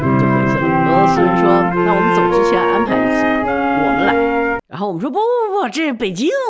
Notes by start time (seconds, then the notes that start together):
0.00 C3 G3 E4 C5
0.58 E3 C4 G4
1.15 F3 F4 A4
1.71 F4 A4 C5
2.28 A#3 A#4 C#5
2.86 C4 D#4 G#4 D#5
3.42 C#4 F5
4.01 A#3 A#4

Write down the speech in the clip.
就回去了。俄罗斯人说：“那我们走之前安排一次吧，我们来。”然后我们说：“不不不，这北京，